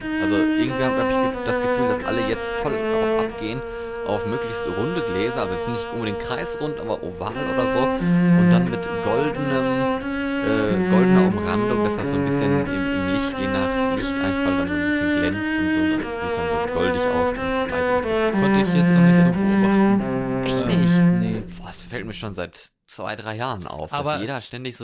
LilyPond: \new Staff \with { instrumentName = "cello" } { \time 4/4 \tempo 4 = 90 dis'4 c'4 b4 c'8 ais8 | a4 ais2.~ | ais2. c'4 | f4 ais4 c'4 cis'4 |
fis4 gis4 cis4 cis'4 | c'4 cis'4 d'4 dis'4 | ais4 b4 c'8 b8 a8 g8 | f4 g4 c4 f4 | }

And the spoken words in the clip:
Also irgendwie habe hab ich das Gefühl, dass alle jetzt voll darauf abgehen, auf möglichst runde Gläser, also jetzt nicht unbedingt kreisrund, aber oval oder so, und dann mit goldenem, äh, goldener Umrandung, dass das so ein bisschen im, im Licht, je nach Lichteinfall, dann so ein bisschen glänzt und so, und das sieht dann so goldig aus und weiß ich nicht, das Konnte ich jetzt noch nicht so jetzt- beobachten. echt Ähm, nicht. Nee. Boah, das fällt mir schon seit zwei, drei Jahren auf, Aber- dass jeder ständig so